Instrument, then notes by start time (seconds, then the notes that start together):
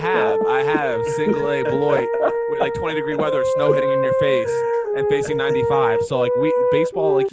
horn
0.00 A4
0.80 A#4
3.23 C5
4.44 A#4
4.84 G#4
5.27 A#4
6.10 B4
6.93 G4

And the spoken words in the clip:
have, I have single A Beloit with like 20 degree weather, snow hitting in your face, and facing 95. So like we baseball, like